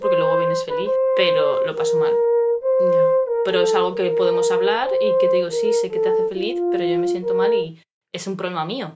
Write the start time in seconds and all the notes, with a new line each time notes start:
0.01 C5
0.67 B4
0.85 C5
1.74 A#4
2.62 C5
3.26 A#4
3.47 A4
3.91 A#4
4.82 C5
5.49 A#4
5.89 A4
6.35 F4
7.22 A#4